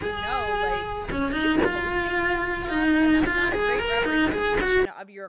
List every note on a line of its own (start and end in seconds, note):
0.01 1.09 G#4
1.11 1.32 C#4
1.32 1.59 D#4
1.64 2.69 F4
2.69 3.23 D#4
3.25 3.52 F4
3.52 3.79 G#4
3.79 4.04 A#4
4.04 4.31 D#4
4.31 4.58 G#4
4.61 4.85 F#4